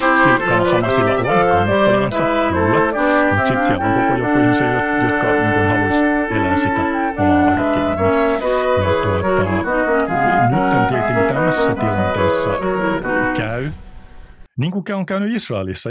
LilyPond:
<<
  \new Staff \with { instrumentName = "flute" } { \time 4/4 \tempo 4 = 143 c''4. d''8 e''4 f''4 | d''4 e''4 c''4 d''4 | e''8 f''8 g''4 fis''2~ | fis''2. a''4~ |
a''8 g''8 fis''4 e''2 | dis''4 cis''2 dis''4 | f''4 fis''4 e''4 dis''4 | e''8 dis''8 cis''2 b'4 | }
  \new Staff \with { instrumentName = "oboe" } { \time 4/4 g'4 a'8 b'8 c''8 d''16 e''16 d''8 c''8~ | c''4 b'4 a'4 g'4~ | g'4 a'2.~ | a'1~ |
a'2 b'4 cis''4 | b'2 ais'8 gis'8 fis'4 | gis'4 ais'4 gis'4 fis'4 | b'2 ais'4 fis'4 | }
  \new Staff \with { instrumentName = "clarinet" } { \time 4/4 e'4 f'4 g'4 a'4 | g'4 e'2 d'4 | c'8 d'8 e'4 d'2~ | d'2. e'8 d'8 |
e'4 d'2 cis'4 | fis'4 gis'4 fis'8 e'8 dis'8 cis'8 | b4 cis'4 b8 cis'8 dis'8 cis'8 | b4 gis'4 fis'8 e'8 dis'4 | }
  \new Staff \with { instrumentName = "bassoon" } { \time 4/4 c'4 f4 c4 f4 | g4 gis4 a4 b4 | c'4 cis'4 d'2 | d2 d'4 cis'4~ |
cis'4 d'4 gis4 ais4 | b4 e4 fis4 b8 ais8 | gis4 fis4 gis8 ais8 b8 ais8 | gis8 fis8 e4 fis4 b,4 | }
>>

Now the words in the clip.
Sillä, Hamasilla on kannattajansa, kyllä, mutta sitten siellä on koko joukko ihmisiä, jotka niin kuin haluaisi elää sitä omaa arkeaan. Ja tuota, nyt tietenkin tämmöisessä tilanteessa käy– niin kuin on käynyt Israelissa.